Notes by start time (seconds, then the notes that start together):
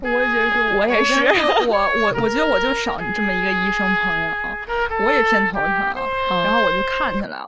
0.04 G#4
0.88 C#5
1.25 D#5
1.72 C#5
2.13 A#4
2.98 G#4
4.67 A#4
4.89 A4
5.54 G4
5.95 C5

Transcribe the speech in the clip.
我也觉得是我，也是我，我我觉得我就少这么一个医生朋友，我也偏头疼，然后我就看去了。